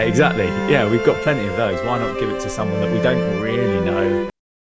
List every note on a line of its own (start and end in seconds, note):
0.00 0.38 F3
0.00 1.70 A4
0.00 3.43 C5
0.00 1.68 F5
0.38 0.81 G3
0.83 1.26 A3
1.29 1.71 A#3
1.70 2.56 C4
1.70 2.56 G4
1.70 2.14 E5
2.14 4.28 D5
2.56 3.41 F3
2.56 3.42 A4
3.41 4.27 G3
3.41 3.83 G4
3.41 4.30 B4
3.83 4.26 F4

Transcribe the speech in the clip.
exactly. Yeah we've got plenty of those. Why not give it to someone that we don't really know